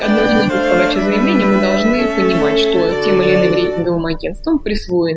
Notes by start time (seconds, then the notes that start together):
0.00 B3 D4 D5 G5
0.48 A3 C5 F5
0.94 G3 E5
1.00 B4
1.94 A3 C#4 A4
2.88 D3 F#4 D5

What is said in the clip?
одновременно с подачей заявления мы должны понимать, что тем или иным рейтинговым агентством присвоен